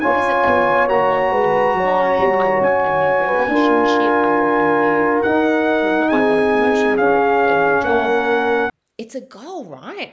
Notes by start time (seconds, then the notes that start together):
0.00 C#4 F4 C#5 G#5
0.46 B3
0.88 A#3 F#4 A#5
1.31 G#3 B4
1.74 F#3 C#5
2.18 G3
2.60 C#4 G#5
3.27 B4
3.48 D4 F4 A#4
5.22 D#4 F#5
6.09 C4 G#4 G#5
6.97 C#4 F5
7.84 A#3 A#4 F#5